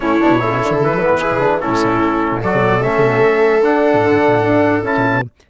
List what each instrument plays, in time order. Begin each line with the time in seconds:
0.00 bassoon A2, trombone C#4, viola E4, trumpet C#5
0.20 bassoon B2, trombone D4
0.39 bassoon C#3, trombone E4, viola A4
0.62 bassoon D3
0.82 bassoon E3, trumpet B4
1.02 trombone B3
1.20 trombone E4, viola G#4
1.40 trombone D4
1.60 bassoon A2, trombone C#4, viola E4, trumpet A4
2.41 bassoon F#3, trombone F#4, viola A4, trumpet D5
2.81 bassoon A3, trombone C#4, trumpet E5
3.61 bassoon D4, trombone D4, trumpet F#5
4.03 bassoon D3
4.41 bassoon D4
4.82 bassoon C#4, trombone E4, trumpet A5